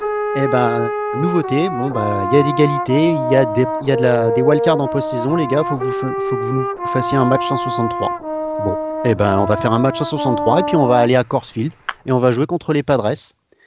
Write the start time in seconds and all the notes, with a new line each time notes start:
0.00 G#4
1.42 F#4
1.93 F4
2.87 D#4
3.87 A#3
4.81 D#4
5.28 F4
5.79 G4
6.76 F4
8.21 D#4
9.17 E4
10.14 D4